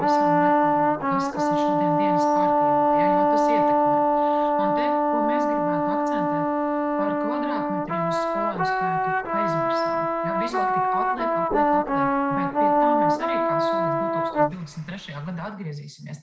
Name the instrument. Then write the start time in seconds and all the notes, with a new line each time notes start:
trombone
0.00 D4
1.01 C#4
1.35 D4
7.89 E4
8.58 F#4
9.24 E4
10.52 F#4
11.18 E4
11.53 D4
11.87 C#4
12.52 D4
13.19 E4
14.33 D4